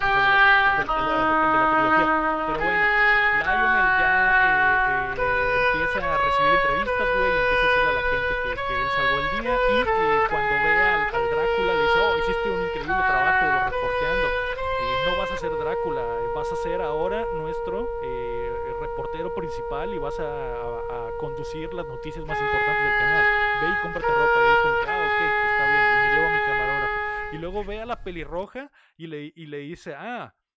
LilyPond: \new Staff \with { instrumentName = "oboe" } { \time 4/4 \tempo 4 = 70 g'4 dis'2 gis'4 | fis'2 b'4 cis''4 | b'2 cis''4 b'8 a'8 | gis'4 ais'2 fis'4 |
b'4 c''4 ais'2~ | ais'1~ | ais'2 gis'2 | ais'4 gis'2. | }